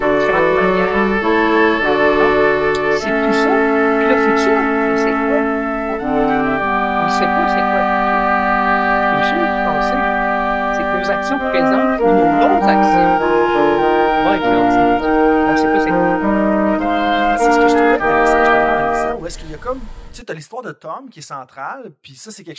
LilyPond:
<<
  \new Staff \with { instrumentName = "flute" } { \time 4/4 \tempo 4 = 100 d''2 cis''4 d''4~ | d''4 e''2.~ | e''2 fis''8. e''16 d''4~ | d''1~ |
d''2. dis''4 | f''4 g''4 gis''4 g''4 | f''4 g''2 dis''4 | f''2 dis''2 | }
  \new Staff \with { instrumentName = "oboe" } { \time 4/4 a'1~ | a'1~ | a'2~ a'8 g'4.~ | g'1~ |
g'1 | ais'1~ | ais'1 | c''4 ais'8 gis'8 g'2 | }
  \new Staff \with { instrumentName = "clarinet" } { \time 4/4 fis'2 e'4 fis'4~ | fis'4 cis'2.~ | cis'2 c'4 b4~ | b1~ |
b2. c'4 | d'4 dis'4 f'4. dis'8 | d'4 dis'2.~ | dis'4 d'4 ais2 | }
  \new Staff \with { instrumentName = "bassoon" } { \time 4/4 d8 e8 fis8 g8 a4 d4~ | d4 a2.~ | a2 d4 g4~ | g1~ |
g2. c'4 | ais8 gis8 g8 f8 dis8 d8 dis4 | ais,4 dis4. f8 g4 | gis4 ais4 dis2 | }
>>